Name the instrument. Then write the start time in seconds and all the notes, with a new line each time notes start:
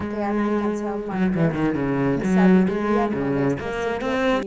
cello
0.00 G#3
1.12 F#3
1.34 E3
1.54 D#3
1.74 C#3
2.23 F#3
2.68 G#3
3.13 C#3
3.59 A#3
4.01 C4